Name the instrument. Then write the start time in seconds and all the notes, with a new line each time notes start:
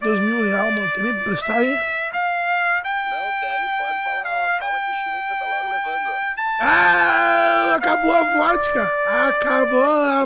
trumpet
0.01 D5
1.41 E5
2.12 F5
2.84 G5
4.24 F5
4.60 G5
6.36 A5
7.06 G5
7.80 F5
8.48 D5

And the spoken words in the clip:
de dois mil real, mano. Tem me pra emprestar aí? Não, pega e pode falar, ó, fala que o Schmidt tá logo levando, ó. Ah, acabou a vodka. Acabou a